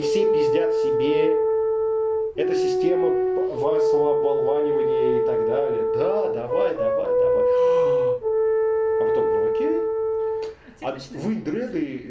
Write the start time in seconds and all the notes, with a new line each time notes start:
0.00 A4
2.35 F#4
3.53 A4
6.47 B4
6.75 C#5
7.04 B4
8.21 A4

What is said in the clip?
все пиздят себе. Это система вашего оболванивания и так далее. Да, давай, давай, давай. А потом, ну окей. А вынь дреды,